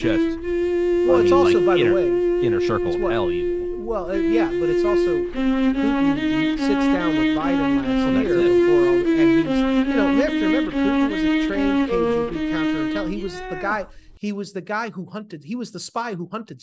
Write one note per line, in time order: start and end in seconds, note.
0.01 0.42 E4
0.42 4.12 F4
4.12 4.49 E4
4.49 5.32 F4
5.34 5.74 C4
5.74 6.16 C#4
6.16 6.57 D#4
6.58 6.98 C#4
6.98 7.39 D#4
7.41 7.82 C#4
7.83 8.25 C4
8.25 9.04 F4
9.04 9.45 E4
9.45 9.85 C4
9.85 10.26 C#4
10.26 10.67 D#4
10.72 11.09 C#4
11.09 11.50 D#4
11.54 11.88 C#4
11.88 12.29 A#3
12.34 13.16 D#4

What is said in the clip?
just. Well, I it's mean, also, like, by inner, the way, inner circle of what, hell evil. Well, uh, yeah, but it's also Putin sits down with Biden last well, year before all the, and he's, you know, we have to remember Putin was a trained KGB counterintel. He yeah. was the guy, he was the guy who hunted, he was the spy who hunted